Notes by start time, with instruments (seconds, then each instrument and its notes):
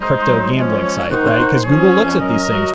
0.00 bassoon G#3, clarinet G#3, oboe D#4, flute C5
0.28 bassoon F#3
0.54 bassoon F3, oboe C#4, flute C#5
1.08 bassoon D#3, clarinet D#4, oboe F#4, flute C5
1.62 bassoon F3, clarinet C#4, oboe G#4, flute C#5
2.18 bassoon F#3, oboe A#4, flute D#5
2.49 clarinet F#4